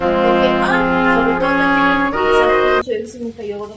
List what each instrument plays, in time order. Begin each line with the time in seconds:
0.00 bassoon F3, clarinet G#3, oboe C4, flute F4
0.69 clarinet C4, oboe F4, flute G#4
1.39 clarinet C#4, oboe G#4, flute C#5
2.11 bassoon D#3, clarinet F#4, oboe A#4, flute D#5
2.48 oboe C5